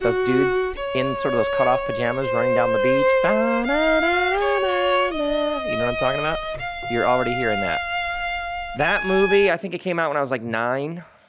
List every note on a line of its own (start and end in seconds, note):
0.00 0.74 F#4
0.75 2.21 C#5
2.21 3.64 C5
3.64 4.37 F5
4.40 5.11 C#5
5.11 6.57 D#5
6.59 8.78 F5
8.78 9.49 G#5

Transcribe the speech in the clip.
Those dudes in sort of those cut off pajamas running down the beach. You know what I'm talking about? You're already hearing that. That movie, I think it came out when I was like nine.